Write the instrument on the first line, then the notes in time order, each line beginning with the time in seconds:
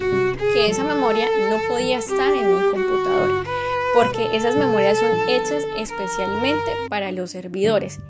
violin
0.00 F#4
0.39 G#4
0.70 A4
2.08 G4
2.76 F#4
3.45 B4
4.13 A4
5.88 A#4